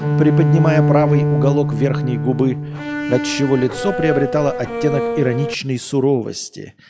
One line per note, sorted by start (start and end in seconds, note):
0.00 2.77 D3
2.77 3.70 D4
3.73 4.65 B3
4.66 5.54 A#3